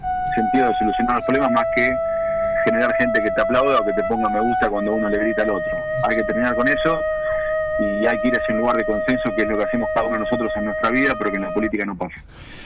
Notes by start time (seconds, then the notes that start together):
0.00 F#5
1.17 E5
4.11 F#5
4.71 D#5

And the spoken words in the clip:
sentido de solucionar los problemas, más que generar gente que te aplauda o que te ponga me gusta cuando uno le grita al otro. Hay que terminar con eso y hay que ir hacia un lugar de consenso, que es lo que hacemos cada uno nosotros en nuestra vida, pero que en la política no pasa.